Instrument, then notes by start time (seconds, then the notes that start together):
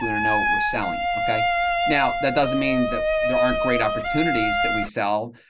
violin
0.00 G#5
0.81 F5
2.42 D#5
4.03 F5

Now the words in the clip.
We want to know what we're selling. Okay. Now, that doesn't mean that there aren't great opportunities that we sell.